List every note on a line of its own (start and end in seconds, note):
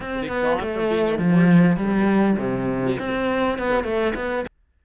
0.00 0.28 C4
0.28 0.57 B3
0.60 1.18 A3
1.18 1.77 F3
1.77 2.36 G3
2.37 2.96 C3
2.99 3.58 C4
3.58 3.84 B3
3.84 4.13 A3
4.15 4.44 B3